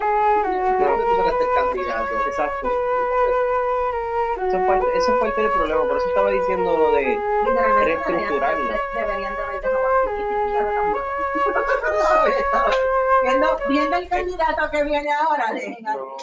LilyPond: \new Staff \with { instrumentName = "flute" } { \time 4/4 \tempo 4 = 137 gis'4 fis'4 ais'4 b'4 | cis''2 b'2~ | b'4 ais'4 fis'4 b'4 | cis''4 b'2 ais'4 |
gis'4 c''4 cis''2~ | cis''2 c''4 gis'4~ | gis'4 cis''2 dis''4 | cis''4 c''2 cis''4 | }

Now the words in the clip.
¿De dónde tú sacaste el candidato? exacto. Porque Eso es, parte, eso es parte del problema. Por eso estaba diciendo lo de. literalmente deberían, Reestructurarlo. de- deberían de haber dejado a Titi y no era tan malo. viendo, viendo el candidato que viene ahora, dejen a No.